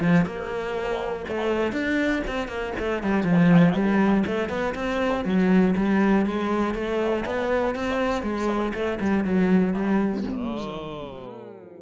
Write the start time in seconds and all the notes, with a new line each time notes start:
0.00 F3
0.25 A#3
1.28 A3
1.72 D4
2.27 C4
2.48 A#3
2.78 A3
3.02 G3
3.23 F3
3.73 G3
4.26 A3
4.49 B3
4.74 C4
5.25 F#3
5.76 G3
6.25 G#3
6.74 A3
7.25 B3
7.75 C4
8.22 G#3
8.73 A3
9.00 G3
9.24 F#3
9.73 G3